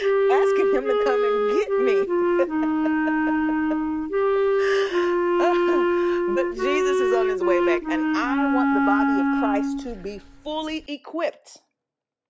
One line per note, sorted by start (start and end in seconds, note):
0.00 0.81 G4
0.81 1.63 G#4
1.66 2.06 G4
2.06 2.46 F4
2.46 4.09 D#4
4.09 4.90 G4
4.90 6.54 F4
6.56 7.38 F#4
7.38 7.79 F4
7.80 8.21 D#4
8.21 9.86 C#4